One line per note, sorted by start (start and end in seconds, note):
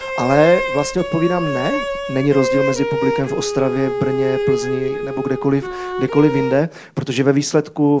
0.00 0.96 C5
0.97 2.29 C#5
2.30 2.75 C5
2.75 3.23 A#4
3.25 5.61 G#4
5.61 6.08 F#4
6.08 6.56 A#4